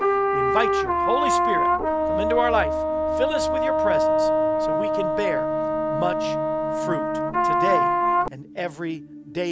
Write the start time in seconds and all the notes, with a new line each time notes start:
0.00 G4
0.86 F4
1.82 D#4
7.33 F4